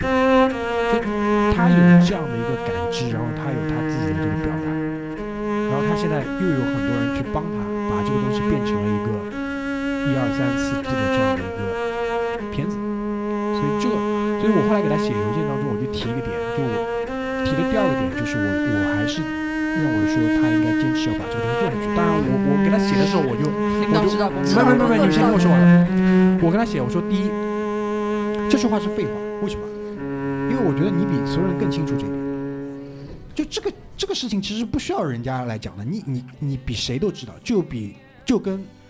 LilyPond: \new Staff \with { instrumentName = "cello" } { \time 4/4 \tempo 4 = 58 c'8 ais8 gis8 f8 ais4 dis4~ | dis4 gis4 cis'4 gis4~ | gis4 cis'4. c'8 ais4 | gis2.~ gis8 ais8~ |
ais8 c'4 d'4 dis'4.~ | dis'8 ais8 gis8 g4 gis4 cis8 | dis8 f8 fis8 gis2~ gis8~ | gis4 cis2. | }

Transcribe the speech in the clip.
就他有这样的一个感知，然后他有他自己的这个表达，然后他现在又有很多人去帮他把这个东西变成了一个一二三四季的这样的一个片子，所以这个，所以我后来给他写邮件当中，我就提一个点，就我提的第二个点就是我我还是认为说他应该坚持要把这个东西做下去。当然我，我给他写的时候，我就 领导我就指导工作没没没没你们先听我说完我跟他写，我说第一，这句话是废话，为什么？因为我觉得你比所有人更清楚这一点。就这个这个事情其实不需要人家来讲的，你你你比谁都知道，就比就跟